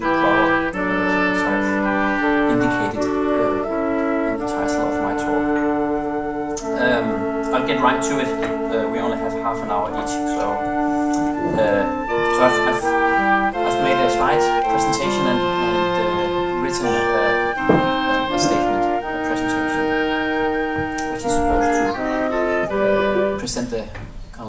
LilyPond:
<<
  \new Staff \with { instrumentName = "flute" } { \time 4/4 \tempo 4 = 82 b'4 d''4 b'4 a'4 | d''4 e''4 fis''2~ | fis''4 e''2.~ | e''4. fis''2 a''8~ |
a''4. g''4 f''4 g''8~ | g''8 a''2~ a''8 g''4~ | g''4 f''4 g''2~ | g''4 f''4 dis''4 d''4 | }
  \new Staff \with { instrumentName = "oboe" } { \time 4/4 g'4 a'4. g'4 fis'8 | a'1~ | a'1~ | a'1~ |
a'8 d''4 g'4 c''4 ais'8 | c''2. d''4 | c''4. ais'2~ ais'8~ | ais'4. gis'8 g'8 a'8 b'4 | }
  \new Staff \with { instrumentName = "clarinet" } { \time 4/4 e'4 d'2. | fis'4 e'4 d'2~ | d'4 cis'2.~ | cis'4. d'2~ d'8~ |
d'8 f'4 e'4 f'4. | e'8 f'2.~ f'8 | dis'4 f'4 dis'2~ | dis'4 d'4 dis'8 f'8 g'4 | }
  \new Staff \with { instrumentName = "bassoon" } { \time 4/4 e4 fis4 g4 d4 | d'4 cis'4 d'4 d4~ | d4 a2.~ | a4. d'2~ d'8 |
c'8 ais8 a8 ais8 g8 a4 ais8 | a8 g8 f2 ais4 | c'4 d'4 dis'4 dis4~ | dis4 ais4 c'4 g4 | }
>>